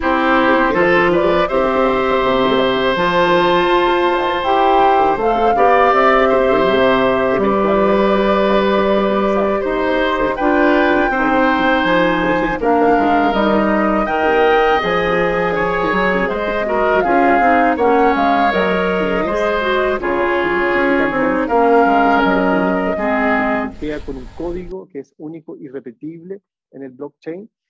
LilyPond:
<<
  \new Staff \with { instrumentName = "flute" } { \time 4/4 \tempo 4 = 81 c''4. d''8 e''2 | a''2 g''4 f''4 | e''2 d''2~ | d''4 c''4 g''2 |
gis''4 f''4 dis''4 g''4 | gis''2 dis''4 f''4 | fis''8 f''8 dis''2 cis''4~ | cis''4 f''4 dis''2 | }
  \new Staff \with { instrumentName = "oboe" } { \time 4/4 g'4 a'8 b'8 c''2~ | c''2.~ c''8 d''8~ | d''8 c''4. b'2~ | b'4 c''4 b'4 c''4~ |
c''4 ais'2 dis''4~ | dis''4 cis''4 c''8 ais'8 gis'4 | cis''2 c''4 gis'4~ | gis'4 ais'2 gis'4 | }
  \new Staff \with { instrumentName = "clarinet" } { \time 4/4 e'4 f'4 g'2 | f'2 g'4 a'8 g'8~ | g'1~ | g'2 f'4 dis'4~ |
dis'4 d'4 dis'4 ais'4 | gis'2~ gis'8 fis'8 f'8 dis'8 | cis'4 ais'4 gis'8 fis'8 f'4~ | f'8 dis'8 cis'2 c'4 | }
  \new Staff \with { instrumentName = "bassoon" } { \time 4/4 c'4 f4 c'4 c4 | f4 f'4 e'4 a8 b8 | c'4 c4 g2~ | g4 dis'4 d'4 c'4 |
f4 ais8 gis8 g4 dis4 | f4. fis8 gis4 cis'8 c'8 | ais8 gis8 fis4 gis4 cis4 | cis'8 c'8 ais8 gis8 fis4 gis4 | }
>>